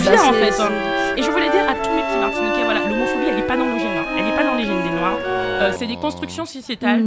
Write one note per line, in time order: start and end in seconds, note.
0.00 0.58 F4
0.00 1.17 G4
0.00 0.61 B4
0.00 0.58 D5
0.58 1.15 E4
0.58 1.17 C#5
0.58 1.17 G5
1.17 1.76 D4
1.17 2.04 A4
1.17 1.75 D5
1.17 1.46 F5
1.46 1.72 G5
1.72 2.33 C#4
1.72 2.31 E5
1.72 3.45 A5
2.06 2.31 G4
2.31 2.90 D4
2.31 2.89 F4
2.31 2.89 D5
2.89 3.46 D#4
2.89 3.50 F#4
2.89 3.17 C5
3.17 3.74 B4
3.46 4.04 E4
3.46 4.06 E4
3.46 5.21 G#5
3.79 4.05 C#5
4.04 4.62 C4
4.04 4.64 D#4
4.04 4.62 D#5
4.63 4.92 C#4
4.63 5.20 E4
4.63 5.76 C#5
4.92 5.21 B3
5.20 5.76 A#3
5.20 5.76 F#4
5.20 5.76 F#5